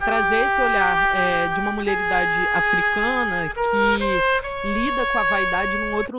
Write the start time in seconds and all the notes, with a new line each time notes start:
0.00 G4
1.85 G#4
3.56 A#4
3.99 C5
4.42 C#5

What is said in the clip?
trazer esse olhar é, de uma mulheridade africana que lida com a vaidade num outro